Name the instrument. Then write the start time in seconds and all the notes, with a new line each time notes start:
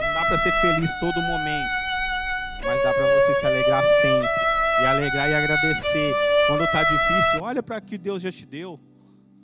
violin
0.00 E5
0.81 F#5
2.63 C#5
3.42 D5
4.22 E5
5.00 F#5
5.83 D5
6.59 E5